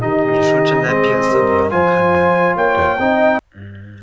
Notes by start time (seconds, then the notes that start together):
0.00 D#3 D#4 G4 D#5
0.87 G#3 C4 G#4
1.29 G3 A#4
1.69 F3 F4 C5 G#5
2.55 A#3 C#5 G5
2.98 C4 D#4 D#5